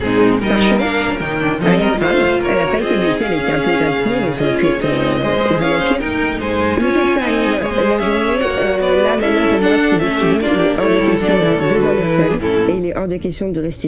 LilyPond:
<<
  \new Staff \with { instrumentName = "violin" } { \time 4/4 \tempo 4 = 150 gis'4 dis''4 f''4 g''4 | dis''4 f''4 cis''4 dis''4 | f''2. dis''8 cis''8 | dis''2 f''4 g''4 |
gis''1 | e''4 fis''4 d''4 e''4 | fis''4 e''4 d''4 cis''4 | d''4 cis''8 b'4. a'4 | }
  \new Staff \with { instrumentName = "violin" } { \time 4/4 dis'4 ais'2. | a'8 ais'8 c''4 ais'4 gis'4~ | gis'1~ | gis'4 c''4 cis''8 c''8 ais'4 |
c''4 cis''4 dis''4 cis''16 c''8. | cis''2 b'4 a'4~ | a'4. g'8 f'8 g'8 a'4~ | a'2~ a'8 gis'8 e'4 | }
  \new Staff \with { instrumentName = "viola" } { \time 4/4 c'4 dis'4 d'4 dis'8 d'8 | c'4 f'4. fis'8 f'8 dis'8 | cis'2. f'4 | dis'4 gis'2 dis'4~ |
dis'4 f'4 dis'4 gis'4~ | gis'4 fis'2 e'4 | d'4 cis'4 d'4 e'4 | d'8 e'8 fis'4 e'8. d'16 cis'4 | }
  \new Staff \with { instrumentName = "cello" } { \time 4/4 gis4 g4 ais4 dis4 | f8 g8 a4 ais4 c'4 | cis'2 cis4 cis'4 | c'4 gis4 cis'4 dis'4 |
gis4 cis'4 c'4 gis4 | cis'4 ais4 b4 cis'4 | d'4 a4 ais4 a8 g8 | fis8 e8 d4 e4 a,4 | }
>>